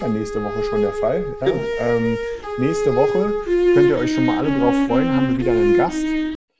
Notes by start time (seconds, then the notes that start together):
0.00 G#4
1.44 A#4
2.42 G#4
3.46 F4
3.95 D#4
4.44 C#4
4.89 C4
5.41 F4
5.88 D#4